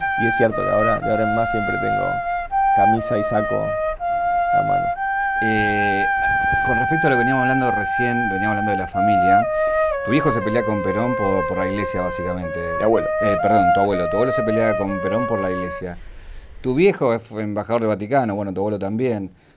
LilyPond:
\new Staff \with { instrumentName = "flute" } { \time 4/4 \tempo 4 = 121 g''4 dis''4 f''2~ | f''4 g''4 dis''2 | f''2 g''2~ | g''1~ |
g''2 f''4 dis''4 | cis''4 c''2.~ | c''4 cis''4 dis''4 f''4 | dis''2 cis''2 | }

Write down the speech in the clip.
es cierto que ahora, de ahora en más, siempre tengo camisa y saco a mano. Eh, con respecto a lo que veníamos hablando recién, veníamos hablando de la familia, Tu viejo se pelea con Perón por, la iglesia, básicamente. Mi abuelo. Eh, perdón, tu abuelo. Tu abuelo se pelea con Perón por la iglesia. Tu viejo fue embajador del Vaticano, bueno, tu abuelo también.